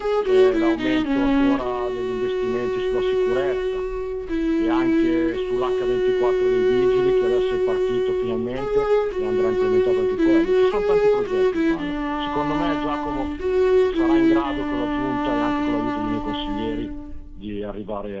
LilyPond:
\new Staff \with { instrumentName = "viola" } { \time 4/4 \tempo 4 = 112 gis'8 fis'8 e'8 dis'8 cis'4 fis'4~ | fis'1 | e'2 fis'2~ | fis'1 |
gis'4 fis'2 e'8 fis'8 | gis'4 fis'8 e'8 d'2~ | d'4 fis'4 e'4 d'4~ | d'1 | }